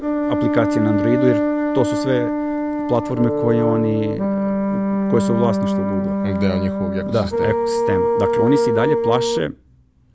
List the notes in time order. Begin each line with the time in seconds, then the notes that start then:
0.00 D4
3.13 D3
4.16 G3
7.30 A#3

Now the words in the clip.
aplikacije na Androidu, jer to su sve platforme koje oni, uh, koje su u vlasništvu Google. Deo njihovog ekosistema. Da, ekosistema. Dakle, oni se i dalje plaše